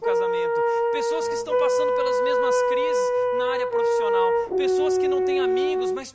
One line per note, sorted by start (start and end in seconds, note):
0.02 1.49 A#4
1.49 3.71 B4
3.71 4.46 A#4
4.50 6.00 F#4